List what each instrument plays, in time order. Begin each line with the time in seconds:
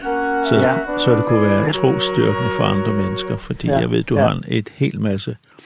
0.00 bassoon A#3, clarinet C#4, oboe F#4, flute F#5
0.43 flute E5
0.84 bassoon B3, clarinet D4, flute D5
1.26 clarinet E4, oboe G#4
1.69 bassoon F#3, clarinet F#4, oboe A#4, flute C#5